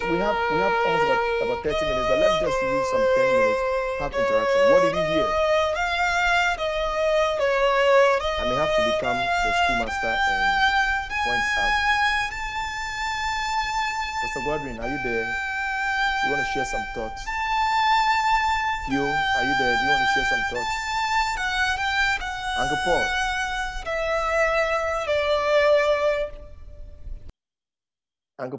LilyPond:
\new Staff \with { instrumentName = "violin" } { \time 4/4 \tempo 4 = 73 ais'2 dis''4 c''4~ | c''4 cis''4 dis''4 f''4 | dis''4 cis''4 dis''4 f''4 | g''4. gis''4. a''4~ |
a''2 g''2~ | g''4 a''2 g''4~ | g''4 a''4 fis''8 g''8 fis''4~ | fis''4 e''4. d''4. | }